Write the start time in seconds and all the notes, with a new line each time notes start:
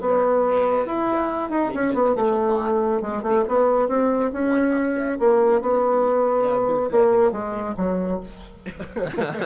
0.00 B3
0.85 E4
1.49 D#4
1.74 C#4
1.94 B3
2.15 A3
3.01 G#3
3.22 A3
3.48 B3
3.88 C4
4.32 C#4
5.19 A#3
5.61 B3
6.91 A#3
7.31 G#3
7.77 F#3